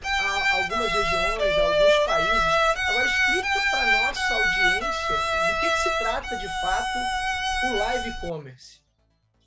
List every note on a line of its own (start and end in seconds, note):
0.03 0.69 G5
0.69 1.38 E5
1.38 2.07 D5
2.07 2.75 E5
2.75 3.42 F#5
3.42 4.11 G5
4.15 4.80 F#5
4.80 6.18 E5
6.23 8.30 F#5